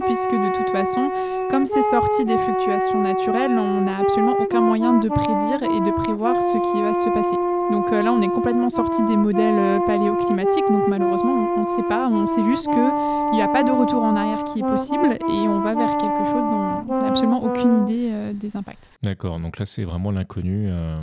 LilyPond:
\new Staff \with { instrumentName = "saxophone" } { \time 4/4 \tempo 4 = 107 fis'2. gis'4 | fis'2. g'4 | f'8 e'8 d'4 e'4 f'4~ | f'2.~ f'8 e'8~ |
e'8 f'2 g'4 f'8~ | f'4. e'4 d'4.~ | d'2 c'8 d'8 e'4 | d'2 c'4 b4 | }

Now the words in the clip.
puisque de toute façon, comme c'est sorti des fluctuations naturelles, on n'a absolument aucun moyen de prédire et de prévoir ce qui va se passer. Donc euh, là, on est complètement sorti des modèles euh, paléoclimatiques, donc malheureusement, on ne sait pas. On sait juste qu'il n'y a pas de retour en arrière qui est possible et on va vers quelque chose dont on n'a absolument aucune idée euh, des impacts. D'accord, donc là, c'est vraiment l'inconnu.